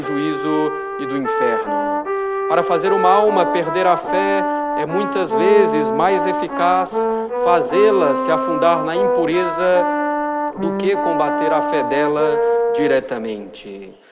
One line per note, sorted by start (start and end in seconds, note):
0.02 1.24 G4
1.24 1.64 A4
1.65 2.05 D4
2.05 2.85 G4
2.85 3.25 A4
3.26 3.62 D4
3.62 4.03 E4
4.06 4.87 D4
4.88 5.28 C#4
5.28 6.07 A3
6.07 6.47 D4
6.48 6.88 C#4
6.91 7.28 A3
7.28 7.69 B3
7.70 8.90 C4
8.90 9.31 B3
9.31 9.72 E4
9.72 10.54 D4
10.57 10.93 G3
10.93 12.14 D4
12.18 12.99 A#3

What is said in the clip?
juízo e do inferno. Para fazer uma alma perder a fé, é muitas vezes mais eficaz fazê-la se afundar na impureza do que combater a fé dela diretamente